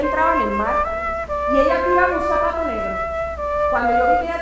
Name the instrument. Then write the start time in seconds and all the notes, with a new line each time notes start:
flute
0.01 C5
0.64 D5
0.84 E5
1.28 D5
1.68 C5
2.10 D5
2.53 E5
3.37 D5
3.81 F5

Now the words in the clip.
entraba en el mar y ella tiraba un zapato negro. Cuando yo vi que ella